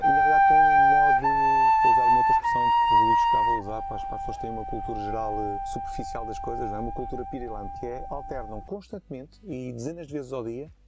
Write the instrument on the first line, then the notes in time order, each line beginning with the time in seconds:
flute
0.00 G5
1.21 A5
2.42 A#5
3.59 G5